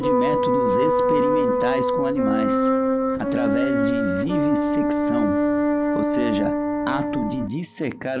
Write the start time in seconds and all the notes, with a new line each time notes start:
0.00 B3
2.14 C4
3.19 C#4
4.27 D4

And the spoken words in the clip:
de métodos experimentais com animais através de vivissecção, ou seja, ato de dissecar